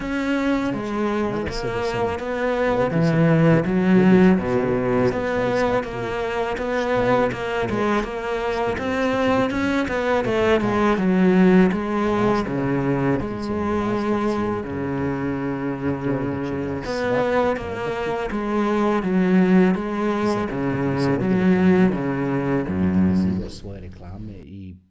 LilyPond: \new Staff \with { instrumentName = "cello" } { \time 4/4 \tempo 4 = 82 cis'4 gis4 ais4 b4 | e4 fis4 b,4 b4 | ais4 b4 ais8 gis8 ais4 | c'4 cis'8 b8 a8 gis8 fis4 |
gis4 cis4 gis2 | cis2. b4 | ais4 gis4 fis4 gis4 | cis4 fis4 cis4 fis,4 | }